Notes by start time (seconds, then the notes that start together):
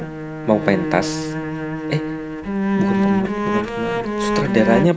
0.00 D#3
2.44 G3
3.27 G#3
3.64 A#3
4.04 G#3
4.46 G3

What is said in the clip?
mau pentas eh bukan pema bukan pemain. Sutradaranya